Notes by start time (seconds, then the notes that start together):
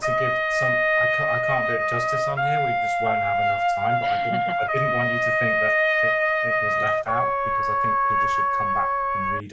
0.02 D#5
2.36 F5
4.67 D#5
7.06 C#5